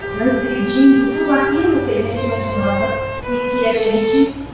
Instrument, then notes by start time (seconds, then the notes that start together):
violin
0.00 G4
2.14 C5
3.22 B4
3.77 A4